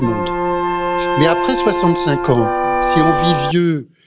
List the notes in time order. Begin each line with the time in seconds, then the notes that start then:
0.00 F3 F4 C5 A5
1.17 F4
2.34 B3 D5 G5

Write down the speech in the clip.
monde. Mais après 65 ans, si on vit vieux